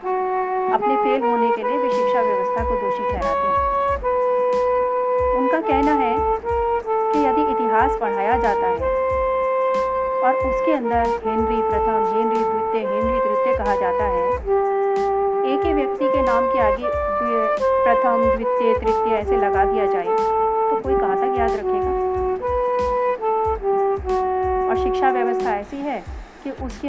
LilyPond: \new Staff \with { instrumentName = "saxophone" } { \time 4/4 \tempo 4 = 75 fis'4 gis'8 ais'8 b'2 | cis''4 b'2 a'4 | ais'8 a'4. ais'4 c''4~ | c''4. ais'8 a'2 |
c''4 b'4 g'2 | c''4 d''4 c''4 b'8 a'8 | g'4 a'4 g'4 fis'4 | b'4 a'8 g'8 fis'2 | }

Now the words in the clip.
अपने फेल होने के लिए वे शिक्षा व्यवस्था को दोषी ठहराते हैं। उनका कहना है कि यदि इतिहास पढ़ाया जाता है और उसके अंदर हेनरी प्रथम, हेनरी द्वितीय, हेनरी तृतीय कहा जाता है, एक ही व्यक्ति के नाम के आगे प्रथम, द्वितीय, तृतीय ऐसे लगा दिया जाए तो कोई कहाँ तक याद रखेगा? और शिक्षा व्यवस्था ऐसी है कि उसके